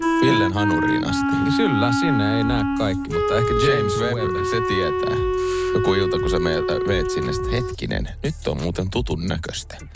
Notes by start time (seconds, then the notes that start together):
0.00 E4
0.53 D#4
1.03 C#4
3.08 G#4
4.16 F#4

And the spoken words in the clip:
Villen hanuriin asti. Kyllä, sinne ei näe kaikki, mutta ehkä James, James Webb, Webb. se tietää. Joku ilta, kun sä meet, äh, meet sinne, että hetkinen, nyt on muuten tutun näköistä.